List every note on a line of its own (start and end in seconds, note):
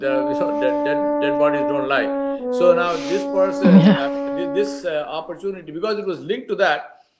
0.00 1.90 D4
1.90 2.38 C#4
2.38 2.86 B3
2.91 4.84 C#4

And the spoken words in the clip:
The you know, dead, dead, dead bodies don't lie. So now this person, yeah. uh, this uh, opportunity, because it was linked to that,